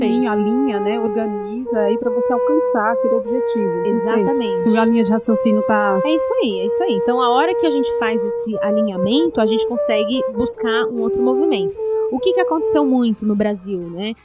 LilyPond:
\new Staff \with { instrumentName = "horn" } { \time 4/4 \tempo 4 = 148 gis'1 | ais'4 b'2 c''4 | ais'1~ | ais'4 c''2. |
ais'1~ | ais'4 d''4 c''8 ais'8 a'4 | d''4 c''8 ais'8 a'4 g'4~ | g'4 a'4 b'4 a'4 | }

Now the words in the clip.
caminho, a linha, né? Organiza aí pra você alcançar aquele objetivo. Não sei Exatamente. Se a linha de raciocínio tá. É isso aí, é isso aí. Então, a hora que a gente faz esse alinhamento, a gente consegue buscar um outro movimento. O que, que aconteceu muito no Brasil, né?